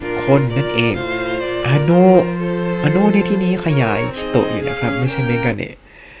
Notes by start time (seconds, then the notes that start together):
0.00 A#2 D4 F4 A#4
0.46 F4 A#4 D5
0.93 A2 C5 F5
1.39 A#2 D5
1.66 A#4
1.85 F3 C5
2.38 A4
3.65 A#3 A#4 C#5
4.02 C4
4.15 D#4 G#4 D#5
4.61 C#4 F5
5.05 A#3 A#4 G5